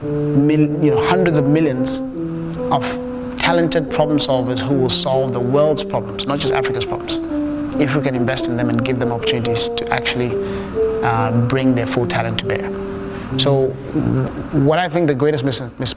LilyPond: \new Staff \with { instrumentName = "tuba" } { \time 4/4 \tempo 4 = 140 d2 a4 b4 | c'4 e4 b2 | c'4 b4 c'4 f4 | g2. g'4 |
f'8 e'8 d'4 c'4 f'8 e'8 | d'8 c'8 ais8 a8 ais2 | g4 a4 b4 c'4 | f4 g2 c4 | }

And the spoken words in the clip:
mil, you know, hundreds of millions of talented problem solvers who will solve the world's problems, not just Africa's problems, if we can invest in them and give them opportunities to actually uh, bring their full talent to bear. So, what I think the greatest mis-